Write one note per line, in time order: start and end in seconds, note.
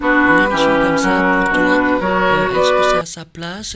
0.00 0.51 B3
0.00 0.46 D4
0.00 0.49 F#4
0.00 1.02 B4
0.49 1.01 E3
0.49 1.51 C#4
0.49 1.00 G4
1.02 1.49 F#3
1.02 2.00 F#4
1.02 1.52 A#4
1.49 2.00 B2
1.49 2.01 D4
1.49 2.01 B4
2.00 2.50 F#3
2.00 3.01 F#4
2.00 2.50 A#4
2.00 2.51 C#5
2.52 3.01 B3
2.52 3.01 B4
2.52 3.01 D5